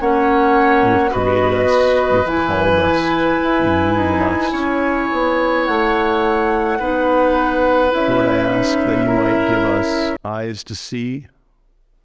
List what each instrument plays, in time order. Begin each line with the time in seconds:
0.00 bassoon A#3, clarinet C#4, oboe C#5, flute F#5
1.10 bassoon B3, clarinet F#4, oboe B4, flute D#5
2.25 bassoon E3, clarinet E4, flute G#5
3.42 bassoon E4
3.95 bassoon D#4
4.51 bassoon C#4, oboe C#5
5.12 bassoon B3
5.65 bassoon A3, flute F#5
6.79 bassoon B3, clarinet D#4, oboe B4
7.90 bassoon C#4, clarinet E4, flute E5
8.47 clarinet D#4
9.06 clarinet E4, oboe A#4